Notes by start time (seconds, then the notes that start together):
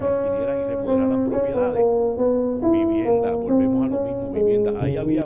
0.00 C#4
0.86 C4
1.32 C#4
1.54 B3
1.74 A#3
2.17 B3
2.62 E4
3.04 A#3
3.48 C4
3.90 C#4
4.34 G#3
4.80 C#3
5.02 D#3